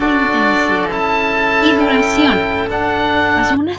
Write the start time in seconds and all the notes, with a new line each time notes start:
0.00 D4 F#4 A4 D5
0.90 C#4 E4 A5
1.79 G5
2.68 D4 F#5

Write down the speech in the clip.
de intensidad y duración. Pasó una